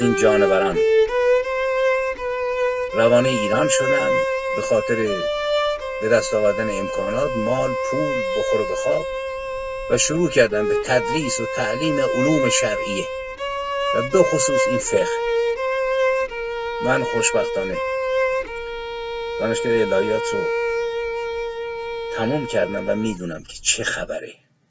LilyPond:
\new Staff \with { instrumentName = "violin" } { \time 4/4 \tempo 4 = 83 g'4 a'8 b'8 c''4 b'4 | c''2. d''4 | c''1~ | c''2~ c''8 gis'8 ais'8 c''8~ |
c''2~ c''8 cis''4 c''8~ | c''8 ais'4 c''4 ais'4.~ | ais'8 c''4 ais'2~ ais'8~ | ais'1 | }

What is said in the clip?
این جانوران روانه ایران شدن به خاطر به دست آوردن امکانات مال پول بخور و بخواب و شروع کردن به تدریس و تعلیم علوم شرعیه و به خصوص این فقه. من خوشبختانه دانشگاه الهیات رو تموم کردم و می‌دونم که چه خبره